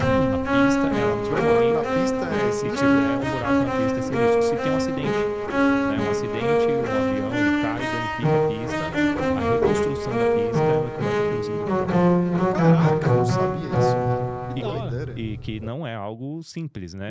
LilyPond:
\new Staff \with { instrumentName = "double bass" } { \time 4/4 \tempo 4 = 131 c'4 cis'4 gis4 ais4 | c'4 gis4 cis'4 dis'8 cis'8 | c'4 ais4 c'4 gis4 | cis'4 gis4 ais4 c'4 |
d'4 dis'4 dis4 dis'8 d'8 | c'8 ais8 gis4 ais4 dis4 | gis4. fis8 f4 fis8 e8 | dis8 b,8 fis4 b,2 | }